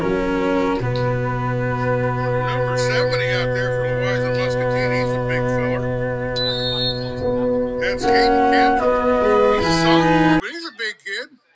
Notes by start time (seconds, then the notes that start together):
0.00 F#3 C#4 F#4 A#4
0.80 B2 B3 B4
3.22 D#5
7.20 B3
8.00 A#3 C#4 F#5
8.77 B3 D#5
9.20 G#3 B4
9.60 E3 E4 G#5
10.00 D#4